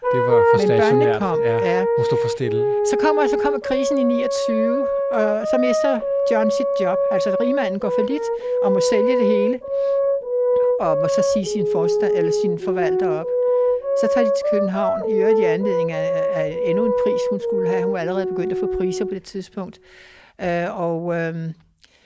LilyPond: \new Staff \with { instrumentName = "horn" } { \time 4/4 \tempo 4 = 100 b'8 ais'8 gis'4 ais'2 | gis'2 cis''2~ | cis''4 dis''4 cis''2~ | cis''4 b'8 ais'8 b'2 |
cis''4 b'4 cis''4 gis'4~ | gis'4 fis'4 b'4 cis''4 | d''8 e''8 a'4 b'8 cis''4 b'8~ | b'4 ais'4 fis'2 | }